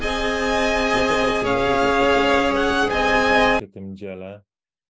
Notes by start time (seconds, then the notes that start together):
0.00 C4 G#4 D#5 G#5
1.43 C#4 C#5 F5
2.55 F#5
2.90 C4 D#5 G#5